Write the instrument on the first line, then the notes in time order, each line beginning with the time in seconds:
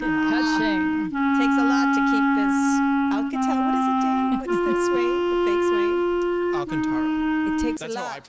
clarinet
0.00 D#4
1.11 C#4
3.32 C4
4.45 F4
6.66 D#4